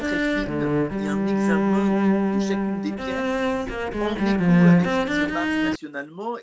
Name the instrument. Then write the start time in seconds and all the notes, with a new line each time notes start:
cello
0.00 D4
0.47 D3
0.90 G3
2.97 C4
3.69 A#3
3.92 G#3
4.19 G3
4.38 F3
4.84 C4
5.07 D4
5.29 D#4